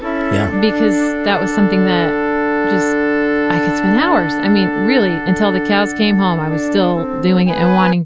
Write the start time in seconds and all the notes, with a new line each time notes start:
0.00 C#4 E4 A4 E5
0.47 D4 F#5
1.49 D3
6.47 D4
6.94 C4
7.46 B3 B4 G#5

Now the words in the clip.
Yeah. because that was something that just I could spend hours. I mean, really, until the cows came home, I was still doing it and wanting